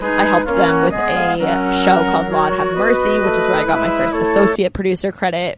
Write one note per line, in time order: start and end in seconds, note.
0.00 0.46 G#3
0.00 0.47 D#4
0.00 0.45 G#4
0.00 0.46 B4
0.45 0.92 A#3
0.45 0.92 C#4
0.45 0.67 F4
0.45 0.89 C#5
0.67 0.90 F#4
0.89 1.38 G#3
0.89 1.37 B3
0.89 1.37 G#4
0.89 1.12 D#5
1.14 1.37 F5
1.38 2.74 F#3
1.38 2.28 C#4
1.38 2.75 A#4
1.38 2.30 F#5
2.28 3.62 F#4
2.28 2.74 C#5
2.74 3.19 B3
2.74 4.13 B4
2.74 3.66 D#5
3.22 3.67 A3
3.62 4.12 G#3
3.62 4.53 E4
3.62 4.12 E5
4.12 4.56 A3
4.12 4.56 A4
4.12 4.56 C#5